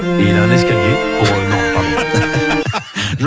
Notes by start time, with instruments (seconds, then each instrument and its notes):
0.00 cello F3, viola F4, violin C5 F5
0.66 cello A3
0.98 viola D#4
1.31 cello A#3, viola D4, violin A#4
1.99 cello D#3, viola D#4, violin G5
2.31 viola D4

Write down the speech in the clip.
Et il a un escalier pour euh, non, pardon. Je